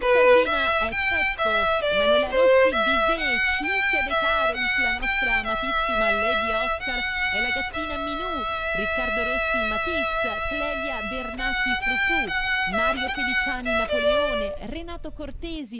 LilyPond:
\new Staff \with { instrumentName = "violin" } { \time 4/4 \tempo 4 = 132 b'4 e''4 g''4 e''4 | d''4 c''4 e''4 fis''4 | g''4 e''4 fis''4 g''4 | e''2. fis''4~ |
fis''4 e''2.~ | e''1~ | e''4 fis''4 g''4 fis''4 | e''8 fis''16 g''16 fis''4 e''8 d''4. | }